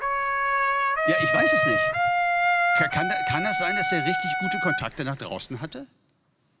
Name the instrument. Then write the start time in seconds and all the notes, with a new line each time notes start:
trumpet
0.00 C#5
0.96 D#5
1.93 F5
2.90 F#5